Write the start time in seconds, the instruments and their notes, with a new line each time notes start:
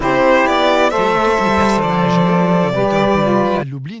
0.00 cello C4, saxophone E4 G4, violin C5
0.46 cello B3, violin D5
0.89 cello A3, saxophone A4 C5, violin E5
1.39 cello G3
1.81 cello F3, violin D5
2.72 cello G3, saxophone G4 B4
3.21 saxophone F4